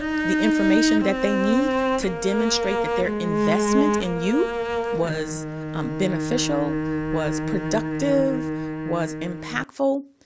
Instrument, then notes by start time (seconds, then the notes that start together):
cello
0.00 D#4
1.01 C4
2.02 A#3
3.05 G#3
4.02 A#3
5.08 D#3